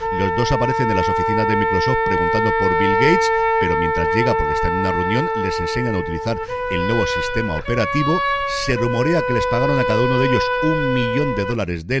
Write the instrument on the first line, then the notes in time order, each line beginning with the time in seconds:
oboe
0.00 A4
6.48 B4
7.64 C#5
8.75 B4